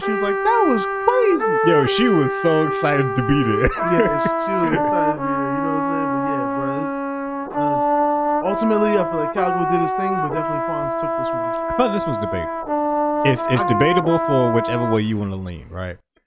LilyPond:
\new Staff \with { instrumentName = "trombone" } { \time 4/4 \tempo 4 = 128 g'2. a'4 | g'1 | e'2 d'4 cis'4~ | cis'1 |
d'2 e'2 | fis'2 e'2~ | e'2. d'4~ | d'8 e'8 f'4 e'2 | }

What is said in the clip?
She was like, "That was crazy." Yo, she was so excited to be there. Yeah, she- was excited to be there. You know what I'm saying? But yeah, bro. Uh, ultimately, I feel like Calicoe did his thing, but definitely Fonz took this one. I thought this was debatable. It's it's I- debatable for whichever way you want to lean, right?